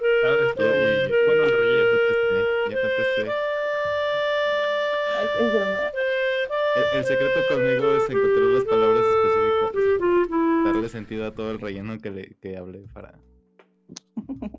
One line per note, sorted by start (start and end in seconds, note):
0.00 0.54 A#4
0.56 1.09 C5
1.09 2.71 A#4
2.71 3.25 C5
3.26 5.93 D5
5.93 6.47 C5
6.48 7.02 D5
7.03 7.56 C5
7.56 7.80 B4
7.80 8.07 A4
8.11 8.65 G4
8.65 9.73 A4
9.73 9.99 G4
9.99 10.26 F4
10.28 10.82 E4